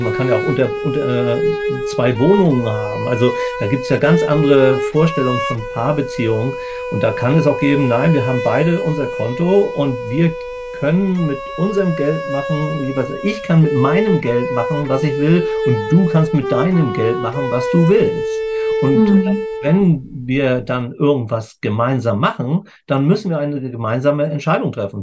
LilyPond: \new Staff \with { instrumentName = "violin" } { \time 4/4 \tempo 4 = 97 fis'4 gis'2~ gis'8 ais'8 | b'2~ b'8 a'8 gis'4 | cis''4 b'2.~ | b'1~ |
b'2 cis''2~ | cis''2 a'4 b'4 | a'2~ a'8 g'8 fis'4 | b'4 a'2. | }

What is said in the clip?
Man kann ja auch unter, unter äh, zwei Wohnungen haben. Also da gibt's ja ganz andere Vorstellungen von Paarbeziehungen. Und da kann es auch geben, nein, wir haben beide unser Konto und wir können mit unserem Geld machen, ich kann mit meinem Geld machen, was ich will, und du kannst mit deinem Geld machen, was du willst. Und mhm. wenn wir dann irgendwas gemeinsam machen, dann müssen wir eine gemeinsame Entscheidung treffen.